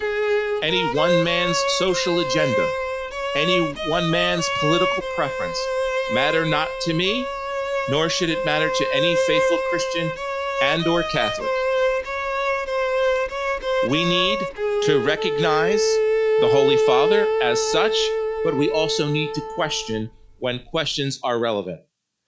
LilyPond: \new Staff \with { instrumentName = "violin" } { \time 4/4 \tempo 4 = 96 gis'4 ais'8 c''8 cis''4 c''4~ | c''4 cis''4 dis''4 cis''4 | c''2.~ c''16 cis''8.~ | cis''4~ cis''16 c''2~ c''8.~ |
c''16 cis''4 dis''4 c''4 cis''8.~ | cis''16 c''4 cis''8 c''8 cis''4 gis'8.~ | gis'16 a'2.~ a'8.~ | a'1 | }